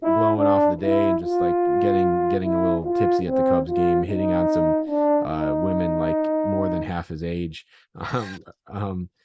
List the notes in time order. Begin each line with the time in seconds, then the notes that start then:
0.02 E4
0.37 D4
0.82 E4
1.21 F4
2.42 E4
2.84 F4
3.26 C4
3.66 F4
4.08 D#4
4.86 D4
5.26 D#4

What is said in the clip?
blowing off the day and just like getting getting a little tipsy at the cubs game hitting on some uh women like more than half his age um um